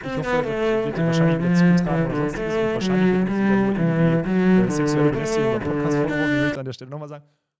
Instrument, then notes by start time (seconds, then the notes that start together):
cello
0.03 C4
0.24 B3
0.43 A3
0.96 E3
1.40 F3
1.87 E3
2.10 D3
2.36 A3
2.80 F#3
3.28 G3
3.77 E3
4.24 F#3
4.68 D3
5.13 A3
5.64 D3
6.08 D4